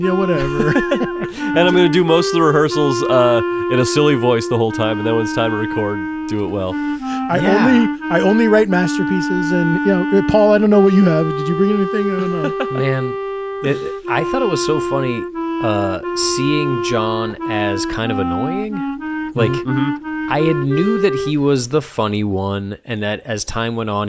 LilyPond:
\new Staff \with { instrumentName = "clarinet" } { \time 4/4 \tempo 4 = 90 f'2 d'4 g'4 | f'2. dis'4~ | dis'2 d'8 c'8 d'4 | dis'4 d'2. |
g'1~ | g'4 f'2 e'4 | f'2 e'4 c'4 | cis'8 dis'8 f'8 d'8 dis'8 f'8 g'4 | }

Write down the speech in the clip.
you know, whatever. And I'm going to do most of the rehearsals uh, in a silly voice the whole time, and then when it's time to record, do it well. I Yeah. only I only write masterpieces and you know, Paul, I don't know what you have. Did you bring anything? I don't know. Man, it, I thought it was so funny uh, seeing John as kind of annoying. Like, I had knew that he was the funny one, and that as time went on,